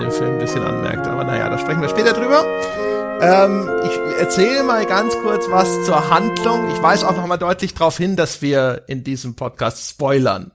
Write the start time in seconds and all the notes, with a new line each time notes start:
0.00 D#3 A#3 F#4 D#5
0.49 C4
0.92 C#3 C#4 F4 F5
1.81 F#3 A#4 D#5
2.73 G#3 C4 G#4
3.18 F#4
3.65 A3 F4 F5
4.56 A#3 C#5
5.04 A#3
5.47 F3 C5
6.35 A3
6.84 D#4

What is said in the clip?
dem Film ein bisschen anmerkt. Aber naja, da sprechen wir später drüber. Ähm, ich erzähle mal ganz kurz was zur Handlung. Ich weise auch noch mal deutlich darauf hin, dass wir in diesem Podcast spoilern.